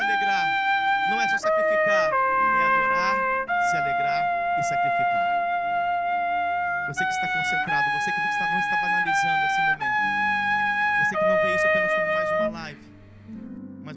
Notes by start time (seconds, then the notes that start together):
0.00 G5
1.42 D#5
2.11 C5
3.47 F5
6.96 F#5
7.67 G#5
9.06 G5
9.79 G#5
11.13 D#5